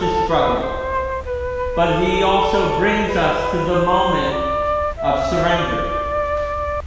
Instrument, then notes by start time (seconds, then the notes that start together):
flute
0.00 A4
0.28 B4
0.61 C5
1.25 B4
1.86 A4
3.08 B4
3.71 C5
4.30 D5
4.96 E5
5.57 D5